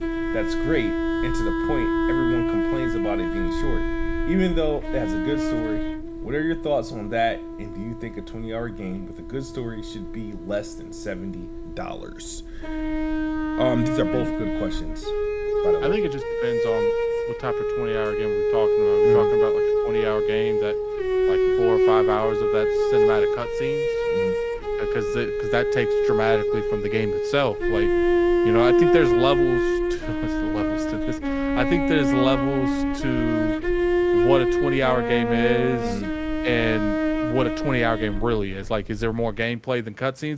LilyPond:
\new Staff \with { instrumentName = "viola" } { \time 4/4 \tempo 4 = 50 e'1 | dis'4 e'2.~ | e'2~ e'8 dis'4.~ | dis'8 gis'4 ais'4 gis'4.~ |
gis'4. fis'4 gis'4 ais'8~ | ais'8 gis'2~ gis'8 f'4~ | f'4 dis'4 cis'4. dis'8 | f'4 ais4 dis'2 | }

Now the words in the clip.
that's great, and to the point, everyone complains about it being short, even though it has a good story. What are your thoughts on that? And do you think a 20 hour game with a good story should be less than $70? Um, these are both good questions, by the way. I think it just depends on what type of twenty hour game we're talking about. Are we Mm-hmm. talking about like a twenty hour game that like four or five hours of that cinematic cutscenes? Mm-hmm. Because because that takes dramatically from the game itself. Like, you know, I think there's levels to levels to this. I think there's levels to what a 20 hour game is Mm-hmm. and what a 20 hour game really is. Like, is there more gameplay than cutscenes?